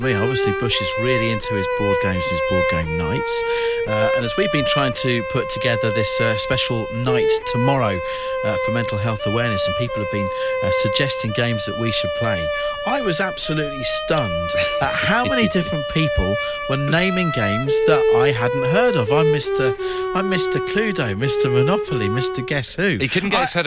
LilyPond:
\new Staff \with { instrumentName = "violin" } { \time 4/4 \tempo 4 = 85 g'4 c''4 b'4 c''4 | ais'4. c''8 d''4 c''4~ | c''2 a'8 b'8 c''4~ | c''4 d''4 c''2 |
d''2. dis''4 | d''4 dis''4 d''2 | e''4 a'4 b'4 a'8 g'8 | fis'2 gis'4 fis'4 | }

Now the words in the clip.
me. Obviously, Bush is really into his board games and his board game nights. Uh, and as we've been trying to put together this uh, special night tomorrow uh, for mental health awareness, and people have been uh, suggesting games that we should play, I was absolutely stunned at how many different people were naming games that I hadn't heard of. I'm Mr. I'm Mr. Cluedo, Mr. Monopoly, Mr. Guess Who. He couldn't get his head